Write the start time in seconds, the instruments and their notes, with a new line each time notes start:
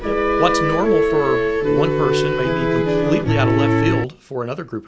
0.00 tuba G#3, viola E4 B4, oboe D5
0.80 tuba A3, viola A4, oboe C#5
1.61 tuba D3, viola F#4, oboe B4
2.42 tuba E3, viola E4 G#4
2.85 viola D4
3.23 tuba A2, viola C#4 E4, oboe A4